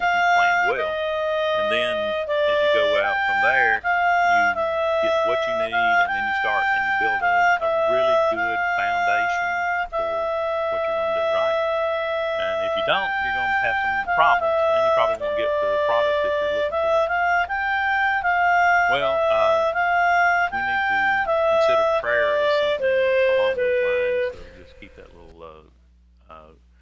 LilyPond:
\new Staff \with { instrumentName = "clarinet" } { \time 4/4 \tempo 4 = 79 f''4 dis''2 d''4 | g''4 f''4 e''4. f''8 | g''4. f''8 e''4 f''4~ | f''4 e''2.~ |
e''4 g''4. f''8 e''4 | d''2 e''8 f''8 g''4 | f''4 e''4 f''4 g''4 | e''4 d''4 c''4 b'4 | }